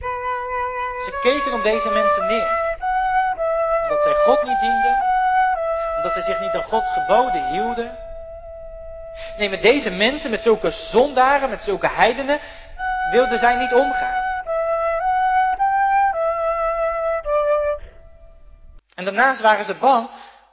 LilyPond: \new Staff \with { instrumentName = "flute" } { \time 4/4 \tempo 4 = 108 b'2 cis''4 d''4 | e''4 fis''4 e''4 d''4 | g''4 fis''4 e''2 | fis''2 e''2~ |
e''1~ | e''2. fis''4~ | fis''2 e''4 fis''4 | g''4 e''2 d''4 | }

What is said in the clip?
Ze keken op deze mensen neer. Omdat zij God niet dienden. Omdat zij zich niet aan Gods geboden hielden. Nee, met deze mensen, met zulke zondaren, met zulke heidenen, wilden zij niet omgaan. En daarnaast waren ze bang